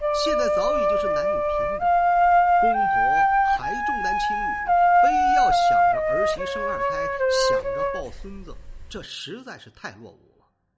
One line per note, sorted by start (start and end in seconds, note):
0.00 1.79 D5
1.79 2.73 F5
2.73 3.58 G5
3.61 4.67 G#5
4.67 5.08 F5
5.08 5.50 F#5
5.50 5.93 F5
5.93 6.35 D#5
6.37 7.19 C#5
7.19 7.61 C5
7.62 8.04 C#5